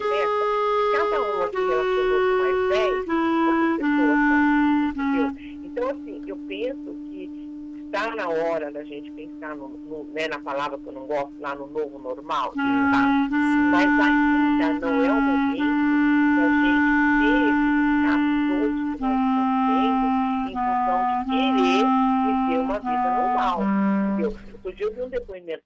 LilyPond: \new Staff \with { instrumentName = "clarinet" } { \time 4/4 \tempo 4 = 79 gis'2 fis'2 | e'4 d'4. cis'8 d'4~ | d'1~ | d'1~ |
d'8 cis'4 d'2 cis'8~ | cis'8 d'2.~ d'8~ | d'4 c'2 b4 | c'2 b4 g4 | }